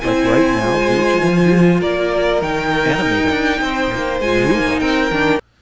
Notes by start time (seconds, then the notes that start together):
0.00 C4 E4 C5 G#5
0.61 G#3 F4
1.23 F3
1.79 A#3 A#4 D5
2.40 D#3 D#4 G5
2.99 D#4
3.29 D4
3.60 C4 C5
3.92 A#3
4.20 G#3 F4 G#5
4.49 A#3 D#4
4.79 C4 A#4 G5
5.11 D#3 D4